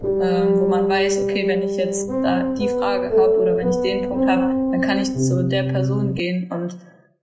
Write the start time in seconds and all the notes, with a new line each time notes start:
0.02 G3
2.07 C4
2.59 B3
3.09 A3
3.62 B3
4.14 C4
5.14 C3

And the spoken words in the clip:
ähm, wo man weiß, okay, wenn ich jetzt da die Frage habe oder wenn ich den Punkt habe, dann kann ich zu der Person gehen und